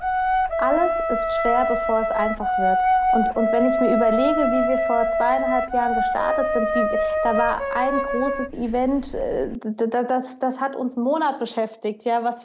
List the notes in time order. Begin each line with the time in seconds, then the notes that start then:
0.00 F#5
0.49 E5
2.38 F#5
3.33 E5
5.68 F#5
6.14 D#5
7.57 C#5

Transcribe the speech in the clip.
alles ist schwer, bevor es einfach wird. Und, und wenn ich mir überlege, wie wir vor zweieinhalb Jahren gestartet sind, wie, da war ein großes Event, äh, das, das, das hat uns einen Monat beschäftigt, ja, was